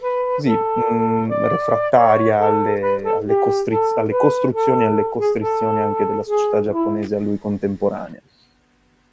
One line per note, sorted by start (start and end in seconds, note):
0.00 0.43 B4
0.43 1.28 A4
1.28 1.92 D5
1.92 2.35 C#5
2.36 2.79 A4
2.80 3.02 B4
3.02 3.23 A4
3.24 3.67 G4
3.67 4.08 A4
4.08 4.51 B4
4.51 5.16 A4
5.16 5.38 G#4
5.39 6.25 A4
6.25 6.67 G#4
6.67 7.10 E4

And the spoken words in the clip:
così mh, mm, refrattaria alle, alle, costriz- alle costruzioni e alle costrizioni anche della società giapponese a lui contemporanea.